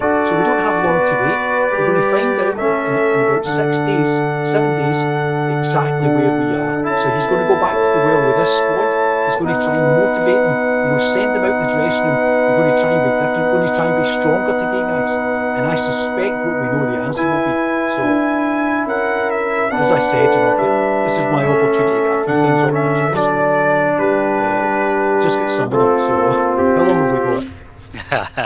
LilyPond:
<<
  \new Staff \with { instrumentName = "trumpet" } { \time 4/4 \tempo 4 = 70 d''2. e''4 | fis''1 | a''2. fis''4~ | fis''1~ |
fis''1 | gis''2 fis''8 e''8 fis''4 | e''2 fis''8 e''8 d''4 | b'2 a'4 g'4 | }
  \new Staff \with { instrumentName = "horn" } { \time 4/4 a'4 b'2 a'4~ | a'1~ | a'4 cis''2 b'4~ | b'1~ |
b'1~ | b'2 ais'4 b'4~ | b'4 a'2. | g'2 f'2 | }
  \new Staff \with { instrumentName = "trombone" } { \time 4/4 fis'2 g'4 cis'4 | d'1 | e'2. dis'4~ | dis'1~ |
dis'1 | e'2. d'4~ | d'4 cis'4 d'8 cis'8 d'4~ | d'2 c'2 | }
  \new Staff \with { instrumentName = "tuba" } { \time 4/4 d'4 b4 g4 a4 | d2. d'4 | cis'8 b8 a2 b4~ | b1~ |
b1 | e'4 d'4 cis'4 b8 a8 | g4 a4 d4 fis4 | g2 a8 ais8 c'4 | }
>>